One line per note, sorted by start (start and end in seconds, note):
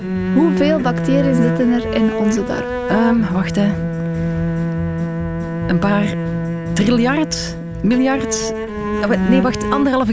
0.00 0.79 F#3
0.82 1.60 E3
1.60 2.37 A3
2.37 3.16 B3
3.17 7.91 E3
7.92 8.67 A3
8.67 9.07 G#3
9.08 9.46 F#3
9.46 9.85 G#3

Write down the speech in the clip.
Hoeveel bacteriën zitten er in onze darm? Um, wacht, hè. Een paar triljard, miljard... Nee, wacht, anderhalve